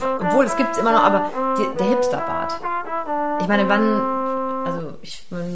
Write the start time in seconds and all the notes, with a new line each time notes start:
0.00 C4
0.21 D4
0.47 E4
0.88 D4
1.33 C4
1.74 B3
2.17 E4
2.63 F4
2.85 E4
3.06 D4
3.50 C4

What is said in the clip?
obwohl es gibt es immer noch, aber die, der Hipsterbart. Ich meine, wann, also ich,